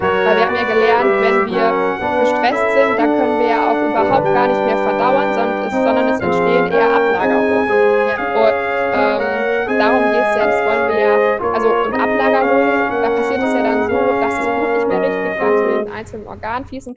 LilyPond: <<
  \new Staff \with { instrumentName = "trumpet" } { \time 4/4 \tempo 4 = 121 cis''4 d''4 e''4 fis''4~ | fis''4 e''4 fis''2~ | fis''8 g''2.~ g''8~ | g''8 f''4 g''4 gis''4.~ |
gis''8 f''2 fis''4 gis''8~ | gis''4 f''4 dis''4 cis''4 | dis''4 f''4 fis''2 | f''2 dis''2 | }
  \new Staff \with { instrumentName = "horn" } { \time 4/4 ais'4 b'2 ais'4 | b'4 a'2. | b'2.~ b'8 c''8~ | c''8 gis'4 ais'4 gis'4 c''8~ |
c''8 cis''2. dis''8~ | dis''4. cis''8 c''4 ais'4 | gis'2 ais'4 gis'4~ | gis'4 ais'2 gis'8 fis'8 | }
  \new Staff \with { instrumentName = "trombone" } { \time 4/4 fis'2 g'4 cis'4 | d'4 e'4 d'2~ | d'2.~ d'8 dis'8~ | dis'8 c'4 cis'4 dis'4 gis'8~ |
gis'2~ gis'8 ais'4 gis'8~ | gis'2. f'4 | dis'4 cis'2 dis'4 | cis'2. c'4 | }
  \new Staff \with { instrumentName = "tuba" } { \time 4/4 fis4 b8 a8 g4 fis4 | b4 cis'4 d'2 | g16 d16 g2. c'8~ | c'8 f4 ais4 c'4 gis8~ |
gis8 cis'4. c'8 ais4 c'8~ | c'8 gis8 cis'4 gis4 ais4 | c'4 cis'4 ais4 c'4 | cis'4 ais4 fis4 gis4 | }
>>